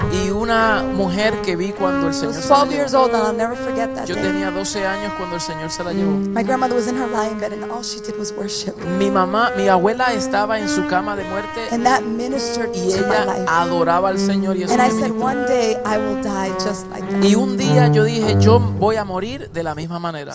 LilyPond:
\new Staff \with { instrumentName = "double bass" } { \time 4/4 \tempo 4 = 102 gis4 c'4 gis4 cis'4 | c'4 ais4 c'4 d'4 | dis'2 g4 gis4~ | gis2. c'4 |
b4 c'4 d'4 dis'4 | gis4 ais4 b4 c'4 | g4 a4 b4 c'4 | fis4 g4 d4 g,4 | }